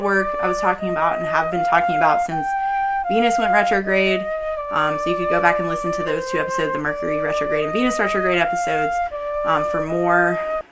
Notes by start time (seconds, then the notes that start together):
0.00 D5
0.77 D#5
1.51 F5
2.30 G5
3.04 F5
3.83 D#5
4.56 D5
6.06 C5
6.84 D5
7.60 D#5
8.33 F5
9.10 D5
9.86 D#5